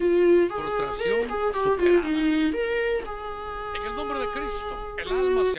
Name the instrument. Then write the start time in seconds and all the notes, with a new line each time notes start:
viola
0.00 F4
0.50 G#4
0.99 A#4
1.29 G#4
1.53 G4
1.78 F4
2.02 D#4
2.53 A#4
3.05 G#4
5.06 F#4